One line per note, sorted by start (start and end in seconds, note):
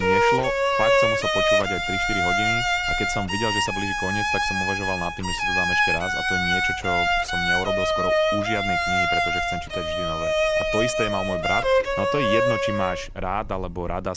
0.00 0.40 A#4
0.43 1.21 C#5
1.21 1.62 D#5
1.64 3.27 F5
3.28 3.67 A#5
3.67 5.20 G#5
5.23 5.38 A#5
5.38 6.00 G#5
6.00 6.82 F#5
6.84 7.24 F5
7.28 7.64 F#5
7.64 8.44 D#5
8.44 9.66 F5
9.70 11.42 D#5
11.42 11.62 F5
11.62 11.83 C5
11.84 13.06 C#5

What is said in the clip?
nešlo, fakt som musel počúvať aj 3-4 hodiny a keď som videl, že sa blíži koniec, tak som uvažoval nad tým, že si to dám ešte raz a to je niečo, čo som neurobil skoro u žiadnej knihy, pretože chcem čítať vždy nové. A to isté mal môj brat, No to je jedno, či máš rád alebo rada